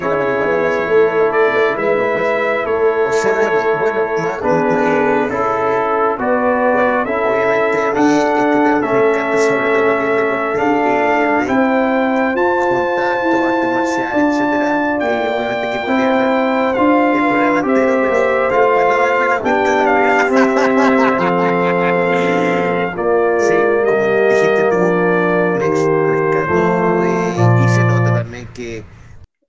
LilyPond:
<<
  \new Staff \with { instrumentName = "trumpet" } { \time 4/4 \tempo 4 = 68 cis''4. d''8 e''4 cis''4~ | cis''4 b'4 a'4 d''4 | e''4 fis''4 e''2 | f''4 g''4 a''2~ |
a''4 g''2 f''4 | e''4 f''4 g''8 f''8 e''4 | f''2 d''4 dis''4 | d''4 c''2 d''4 | }
  \new Staff \with { instrumentName = "horn" } { \time 4/4 gis'4 a'4 b'4 a'4~ | a'4 gis'4 a'4 b'4 | a'1~ | a'4 c''2. |
d''2 c''4. b'8 | c''2 g'2 | a'2 f'4 g'4 | d'4 g'4 f'2 | }
  \new Staff \with { instrumentName = "trombone" } { \time 4/4 e'1~ | e'4 d'4 e'4 fis'4 | e'4 d'4 cis'2 | d'4 e'4 f'2~ |
f'2 e'4 f'4 | g'4 f'4 d'4 c'4~ | c'2 ais2~ | ais2 a4 f4 | }
  \new Staff \with { instrumentName = "tuba" } { \time 4/4 cis'8 b8 a4 gis4 a4~ | a4 b4 cis'4 b4 | cis'4 d'4 a2 | d'4 c'4 f'4 e'4 |
d'4 ais4 c'4 d'4 | c'8 ais8 a4 b4 c'4 | f2 ais8 gis8 g4 | f4 dis4 f4 ais,4 | }
>>